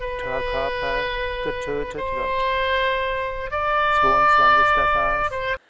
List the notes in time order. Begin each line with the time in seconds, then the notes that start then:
0.00 B4
1.97 C5
3.51 D5
5.30 C5